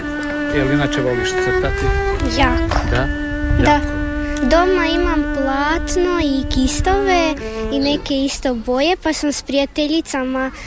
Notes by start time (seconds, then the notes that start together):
0.00 D4
1.09 F#4
1.61 G4
2.16 E4
2.70 D4
6.83 C#4
7.38 A3